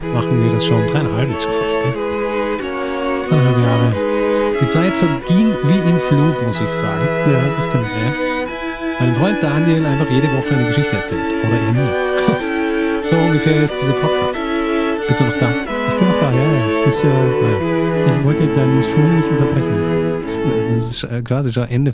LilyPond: <<
  \new Staff \with { instrumentName = "violin" } { \time 4/4 \tempo 4 = 92 b'2 cis''4 b'4 | cis''4 dis''4 b'4 e''4 | dis''2 e''2 | fis''4 gis''2 a''4 |
fis''4 a''4 g''2 | fis''4 d''4 e''4 fis''4 | e''8 d''8 cis''4 b'2 | a'2 gis'4 a'4 | }
  \new Staff \with { instrumentName = "violin" } { \time 4/4 gis'2 a'4 gis'4 | fis'2 gis'4. ais'8 | b'1~ | b'2. a'4~ |
a'2 d''4 a'4~ | a'4 b'4 a'2 | b'4 a'2 gis'4 | e'1 | }
  \new Staff \with { instrumentName = "viola" } { \time 4/4 e'2.~ e'8 dis'8 | cis'4 b8 cis'8 dis'4 e'4 | fis'2 gis'2 | dis'4 e'2. |
d'4 e'4 fis'4 e'4 | d'8 e'8 fis'4 e'4 d'8 cis'8 | b4 e'4 fis'4 e'8 d'8 | cis'2 b4 cis'4 | }
  \new Staff \with { instrumentName = "cello" } { \time 4/4 e2 a4 gis4 | ais4 b4 gis4 cis'4 | b2 e2 | b4 e'4 d'4 cis'4 |
d'4 cis'4 b4 cis'4 | d'4 b4 cis'4 d'4 | gis4 a4 d4 e4 | a,4 cis8 d8 e4 a,4 | }
>>